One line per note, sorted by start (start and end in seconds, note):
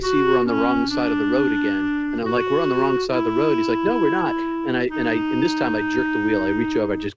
0.01 0.45 F#4
0.45 0.88 C#4
0.88 2.22 D4
2.22 3.08 F#4
3.08 4.86 E4
4.87 7.10 D#4